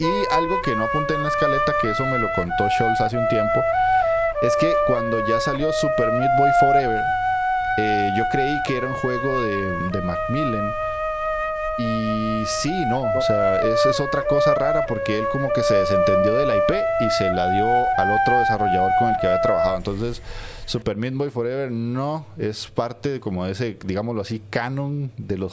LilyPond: \new Staff \with { instrumentName = "flute" } { \time 4/4 \tempo 4 = 97 b'4 cis''4 d''4 e''4 | fis''4 e''4 fis''8 e''8 d''4 | cis''4 dis''4 f''4 fis''4~ | fis''2 cis''2 |
dis''1~ | dis''8 fis''8 e''4 d''8 cis''8 d''8 e''8 | cis''4 d''2 e''4 | fis''4 g''4 fis''4 e''4 | }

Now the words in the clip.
Y algo que no apunté en la escaleta, que eso me lo contó Scholz hace un tiempo, es que cuando ya salió Super Meat Boy Forever, eh, yo creí que era un juego de, Macmillan. Y sí, no, o sea, es, es, otra cosa rara porque él como que se desentendió de la IP y se la dio al otro desarrollador con el que había trabajado. Entonces, Super Meat Boy Forever no es parte como de ese, digámoslo así, canon de los